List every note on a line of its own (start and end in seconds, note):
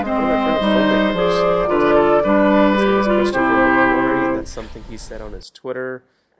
0.00 0.55 G#3
0.00 0.58 C4
0.00 1.69 C5
0.00 1.14 D#5
0.60 1.13 G3
0.60 1.14 D#4
1.13 1.67 F3
1.13 1.66 G#4
1.13 3.31 D5
1.66 2.23 D3
1.66 2.21 F4
1.66 1.95 B4
1.95 2.22 A4
2.23 3.32 G3
2.23 2.76 D4
2.23 3.32 B4
2.76 3.04 G4
3.06 3.33 F4
3.31 4.41 C3
3.31 4.43 E4
3.31 4.41 G4
3.31 4.40 C5